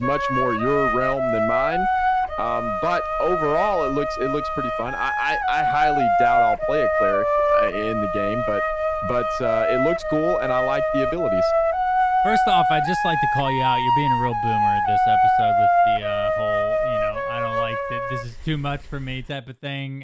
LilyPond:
\new Staff \with { instrumentName = "flute" } { \time 4/4 \tempo 4 = 105 cis''4 dis''4 e''4 fis''4 | dis''1~ | dis''8 gis''4 fis''4 f''4 dis''8~ | dis''8 d''4 dis''2~ dis''8~ |
dis''8 e''4 dis''2 e''8~ | e''8 fis''2 gis''4 ais''8~ | ais''4 gis''4 fis''4 f''4 | dis''2 cis''2 | }